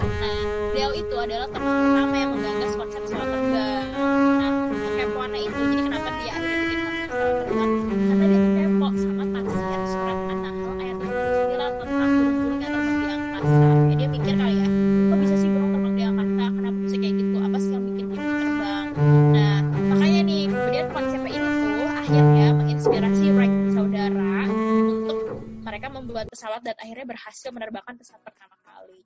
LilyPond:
\new Staff \with { instrumentName = "double bass" } { \time 4/4 \tempo 4 = 76 gis2 cis'4 gis4 | c'4 cis'4 gis4 cis'8 dis'8 | e'4 b8 a8 g2 | fis2 b4 cis'4 |
d'4 d4 g2~ | g2. d'4 | d4 g4 b8 c'8 d'4 | d4 g2 a4 | }